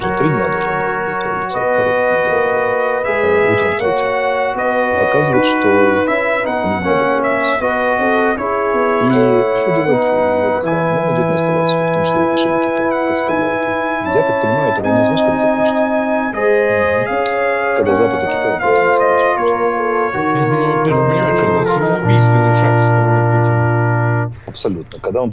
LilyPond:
<<
  \new Staff \with { instrumentName = "trumpet" } { \time 4/4 \tempo 4 = 79 cis''2 dis''2 | e''4 fis''4 dis''4 b'4 | e''8 fis''4 e''8 dis''4 cis''4 | fis''2 gis''2~ |
gis''4 fis''8 gis''4 a''4 gis''8~ | gis''4. dis''4 f''4 fis''8~ | fis''8 f''8 dis''8 cis''2 c''8~ | c''8 ais'2.~ ais'8 | }
  \new Staff \with { instrumentName = "horn" } { \time 4/4 ais'2 b'2~ | b'4 cis''4 b'2~ | b'4 cis''4 b'8 a'8 gis'4 | cis''4 b'2.~ |
b'2~ b'8 cis''4 dis''8~ | dis''4. c''4 cis''4.~ | cis''8 c''4 ais'8 a'8 ais'4. | a'4 f'2. | }
  \new Staff \with { instrumentName = "trombone" } { \time 4/4 fis'1 | gis'4 fis'2. | e'8 dis'8 cis'4 fis'4 e'4~ | e'4 dis'4 e'2~ |
e'2.~ e'8 dis'8~ | dis'4. gis'2 cis'8 | dis'8 f'2 fis'8 f'8 dis'8~ | dis'8 f'16 dis'16 d'2. | }
  \new Staff \with { instrumentName = "tuba" } { \time 4/4 fis2 b4 ais4 | gis4 ais4 b8 cis'8 dis'4 | cis'8 b8 ais4 b8 c'8 cis'8 b8 | a4 b4 e2 |
e'4. dis'4 cis'4 c'8~ | c'4. gis4 cis'4 ais8~ | ais8 a4 ais4 dis4 c8 | f4 ais,2. | }
>>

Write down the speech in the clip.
же три дня должен был быть, а улетел второго. Мы говорили об этом. А, утром третьего. Показывает, что они не договорились. И что делает ВВХ? Он идет на эскалацию, в том числе в отношении Китая, подставляет его. Я так понимаю, эта война, знаешь, когда закончится? Угу. Когда Запад и Китай объединятся против Путина. Ну, ты же понимаешь, это самоубийственный шаг со стороны Путина. Абсолютно. Когда он